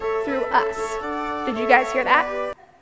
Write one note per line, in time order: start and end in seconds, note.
0.00 0.25 A3
0.00 2.01 A4
0.00 0.24 C#5
0.00 1.00 E5
0.24 0.50 B3
0.24 0.50 B4
0.50 0.75 C#4
0.50 0.77 A4
0.77 1.00 A3
0.77 1.02 C#5
1.00 1.51 D4
1.00 1.53 D5
1.00 1.51 F#5
1.52 2.01 A3
1.52 2.03 C#5
1.52 2.03 E5
2.01 2.52 B3
2.01 2.28 F#4
2.01 2.53 B4
2.01 2.53 D5
2.28 2.53 G4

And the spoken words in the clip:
through us. Did you guys hear that?